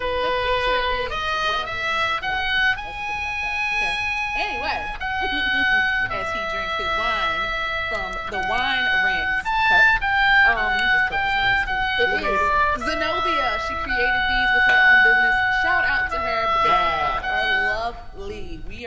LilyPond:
\new Staff \with { instrumentName = "oboe" } { \time 4/4 \tempo 4 = 108 b'2 dis''4 e''4 | fis''4 gis''2.~ | gis''4 fis''2 e''4~ | e''2. fis''4~ |
fis''4 a''4 g''4 fis''4 | g''4 fis''4 d''4 e''4~ | e''4 fis''2.~ | fis''4 e''2 fis''4 | }